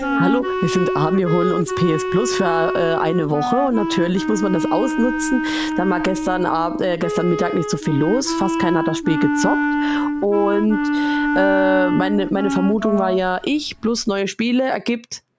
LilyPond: \new Staff \with { instrumentName = "clarinet" } { \time 4/4 \tempo 4 = 146 cis'4 fis'2 gis'4 | fis'1 | b4 e'4 dis'2~ | dis'1~ |
dis'4 gis'2 dis'4 | e'2 d'2~ | d'4 e'4 d'2~ | d'2 cis'4 a4 | }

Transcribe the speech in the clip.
hallo, wir sind arm, wir holen uns PS Plus für äh, eine Woche und natürlich muss man das ausnutzen. Da war gestern Abend, äh, gestern Mittag nicht so viel los, fast keiner hat das Spiel gezockt. Und äh, meine, meine Vermutung war ja, ich plus neue Spiele ergibt